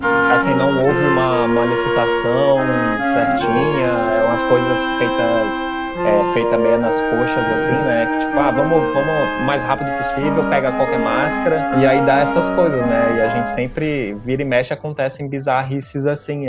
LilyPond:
<<
  \new Staff \with { instrumentName = "flute" } { \time 4/4 \tempo 4 = 141 ais'2 c''4 cis''4~ | cis''2 dis''4 f''4 | g''8 gis''16 ais''16 gis''16 g''2~ g''8.~ | g''2 a''4 d''4 |
g''1~ | g''4 gis''2 f''4 | dis''2. f''4~ | f''4 dis''2 f''4 | }
  \new Staff \with { instrumentName = "oboe" } { \time 4/4 f'4 ais'4 a'4 ais'4~ | ais'2 gis'2 | cis''4 c''2.~ | c''2. ais'4~ |
ais'1 | c''2. gis'4 | ais'4 gis'2. | ais'2 gis'2 | }
  \new Staff \with { instrumentName = "clarinet" } { \time 4/4 cis'2 f'2~ | f'2 dis'4 cis'8 c'8 | f'2 e'2~ | e'2 f'2 |
dis'1~ | dis'2. cis'4~ | cis'4 c'8 cis'8 dis'8 c'8 cis'4~ | cis'2 c'4 gis4 | }
  \new Staff \with { instrumentName = "bassoon" } { \time 4/4 ais4 fis4 f4 ais4~ | ais2 c'4 cis'4 | ais4 c'2.~ | c'2 f4 ais4 |
dis2. dis'8 d'8 | c'8 ais8 gis2 cis'4 | g4 gis8 ais8 c'8 gis8 cis'8 c'8 | ais8 gis8 fis4 gis4 cis4 | }
>>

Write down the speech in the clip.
Assim, não houve uma, uma licitação certinha, é umas coisas feitas. É, feita meio nas coxas, assim, né? Que tipo, ah, vamos, vamos mais rápido possível, pega qualquer máscara e aí dá essas coisas, né? E a gente sempre vira e mexe, acontecem bizarrices assim.